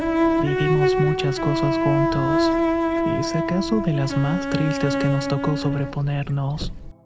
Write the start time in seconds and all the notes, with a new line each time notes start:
0.00 E4
0.45 F#4
1.36 E4
4.09 C#4